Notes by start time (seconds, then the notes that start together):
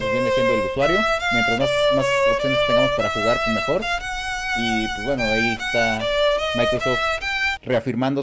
0.00 C5
0.81 E5
1.19 F5
1.59 D5
1.99 C#5
2.39 D5
2.99 E5
3.81 F5
4.00 F#5
5.17 G5
5.59 F#5
5.99 D5
6.38 D#5
6.80 E5
7.20 G5